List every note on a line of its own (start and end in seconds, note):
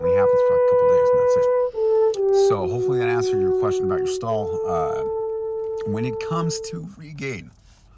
0.00 1.71 B4
1.73 2.14 A4
2.14 2.57 G4
2.58 4.27 F#4
4.27 6.84 A4